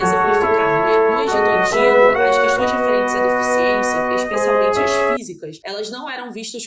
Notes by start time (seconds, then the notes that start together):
0.00 F#3 F#4 A4 C#5
0.22 G#3
0.41 A3 E4
1.26 G#3 F#4 D#5
1.53 F#3
1.72 G#3 B3 B4 E5
2.13 A#3 F#4 C#5 F#5
2.57 B3 B4 D#5
4.30 G#3 G#4 C5
4.74 C#4 C#5 E5